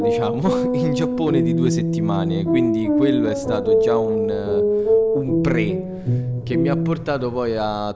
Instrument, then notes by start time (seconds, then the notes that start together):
tuba
0.00 A#3
0.45 B3
1.27 E3
2.45 E4
2.84 D4
3.24 C#4
3.45 B3
3.64 A3
4.45 G#3
4.84 A3
5.27 E3
5.67 F#3
6.05 B2
6.51 E3